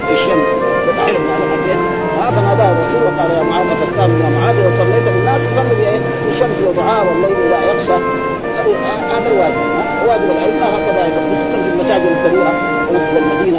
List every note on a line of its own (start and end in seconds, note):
0.00 0.59 A3
0.00 0.85 F4
0.00 0.88 C5
0.00 0.28 F5
0.29 0.57 D#5
0.59 1.15 A#3
0.59 1.13 D5
0.86 1.00 G4
0.86 1.70 A#4
1.00 1.14 G#4
1.13 1.71 D#3
1.13 1.69 G4
1.13 2.25 C5
1.69 2.27 F3
1.69 1.97 F4
1.69 2.25 A4
1.99 2.25 D#4
2.25 2.83 A#2
2.25 3.36 D4
2.25 8.98 F4
2.25 3.40 A#4
2.83 3.39 D3
3.36 3.94 F3
3.36 3.92 A3
3.36 3.92 C5
3.92 5.90 A#2
3.92 6.73 A#3
3.92 6.72 D5
5.90 6.18 C3
6.21 6.47 D3
6.47 6.75 D#3
6.73 7.28 F3
6.73 7.29 A3
6.73 7.28 C5
7.28 7.84 A#3
7.28 7.86 A#3
7.28 7.84 D5
7.84 8.40 A3
7.84 8.42 C4
7.84 8.42 C5
8.40 9.24 A#3
8.40 8.70 A#3
8.40 8.70 D5
8.70 8.98 C4
8.70 8.99 D#5
8.98 9.26 D4
8.98 11.81 A#4
8.98 10.11 F5
9.26 9.54 C4
9.26 9.53 D#4
9.53 9.80 D4
9.53 9.81 F4
9.80 10.09 A#3
9.80 10.09 D4
10.09 12.34 D#4
10.09 11.24 D#4
10.09 11.79 G5
11.24 11.78 D4
11.78 12.33 C4
11.78 12.64 C5
11.78 12.33 G#5
12.33 12.89 D4
12.33 12.90 F4
12.33 12.89 F5
12.64 13.45 A#4
12.89 13.45 D#4
12.89 13.18 D#4
12.89 13.45 G5
13.18 13.45 F4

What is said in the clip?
في الشمس أروح البيت فناداه الرسول وقال يا معاذ افتان يا معاذ؟ اذا صليت بالناس تصلي في الشمس ودعاء والليل اذا يغشى هذا الواجب واجب الأئمة هكذا خصوصا في المساجد الكبيرة ومسجد المدينة